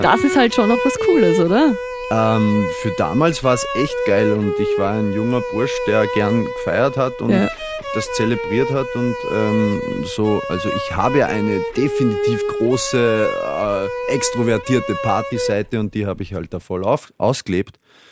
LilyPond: \new Staff \with { instrumentName = "violin" } { \time 4/4 \tempo 4 = 123 fis'4 b'4 a'4 b'4~ | b'2. cis''4 | b'4 gis'4 b'2~ | b'2. e''8 dis''8 |
cis''8 b'8 ais'4 b'2~ | b'4 cis''4. b'8 ais'4 | gis'2 cis''2 | b'2 cis''4. b'8 | }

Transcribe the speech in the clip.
das ist halt schon noch was Cooles, oder? Ähm, für damals war es echt geil und ich war ein junger Bursch, der gern gefeiert hat und Ja. Das zelebriert hat und ähm, so, also ich habe eine definitiv große, äh, extrovertierte Partyseite und die habe ich halt da voll auf, ausgelebt.